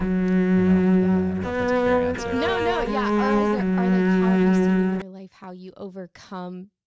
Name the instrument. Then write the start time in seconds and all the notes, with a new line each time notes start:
cello
0.00 F#3
1.43 B3
2.17 A#3
2.86 G#3
3.57 F#3